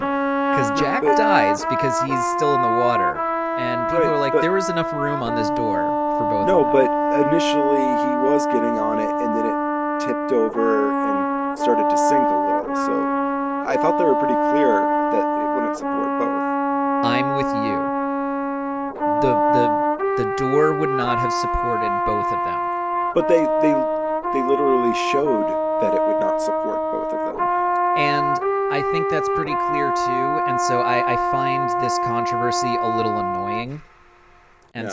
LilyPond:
\new Staff \with { instrumentName = "trombone" } { \time 4/4 \tempo 4 = 57 cis'4 d'8 e'8 f'4 e'4~ | e'4 d'2.~ | d'2 cis'4 d'4 | cis'4 d'2 cis'4~ |
cis'2 d'4 g'4 | f'2 dis'4 f'4 | dis'2 f'4 g'4 | f'1 | }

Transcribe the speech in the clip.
because No, Jack but- dies because he's still in the water, and people Right, are like, but- there was enough room on this door for both. no, of them. but initially he was getting on it, and then it tipped over and started to sink a little. So I thought they were pretty clear that it wouldn't support both. I'm with you. the the The door would not have supported both of them. But they they they literally showed that it would not support both of them. And I think that's pretty clear too. And so I, I find this controversy a little annoying. And Yeah.